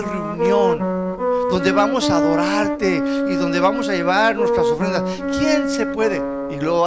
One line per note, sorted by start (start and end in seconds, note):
0.00 0.36 G#3
0.36 0.76 A#3
0.78 1.17 F#3
1.17 1.55 B3
1.55 1.95 C#4
1.99 2.78 D4
2.78 4.36 C#4
4.36 4.76 A#3
4.79 5.16 F#3
5.16 5.96 C#4
5.98 6.78 C#3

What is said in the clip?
reunión, donde vamos a adorarte y donde vamos a llevar nuestras ofrendas? ¿Quién se puede? Y luego